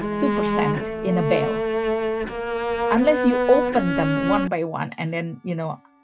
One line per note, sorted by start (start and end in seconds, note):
0.00 0.74 G#3
0.79 2.27 A3
2.27 2.98 A#3
2.98 3.72 B3
3.75 4.47 C#4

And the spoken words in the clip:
2% in a bale? unless you open them one by one and then you know